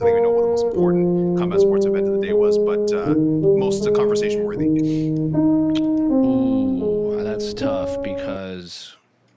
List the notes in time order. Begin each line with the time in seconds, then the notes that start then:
0.00 A#3
0.75 F3
1.52 G3
2.26 G#3
3.05 D#3
3.41 G3
3.79 G#3
4.56 D#3
5.33 D#4
6.09 C4
6.79 G#3
7.60 C#4